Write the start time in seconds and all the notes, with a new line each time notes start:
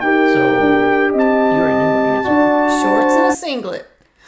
0.00 D#4 G4 A#4 G5
0.59 D4
1.11 C4 D#5
1.18 A5
2.24 D4 F#4 D5
2.82 C5